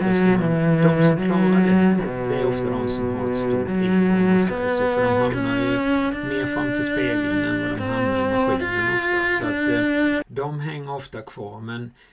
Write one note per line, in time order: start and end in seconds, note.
0.00 0.39 F#3
0.39 1.17 E3
1.17 1.99 F#3
2.05 3.66 B2
3.66 4.48 F#3
4.48 5.31 B3
5.33 6.12 C#4
6.12 7.77 D4
7.78 8.60 C4
8.60 9.42 F4
9.42 10.22 D4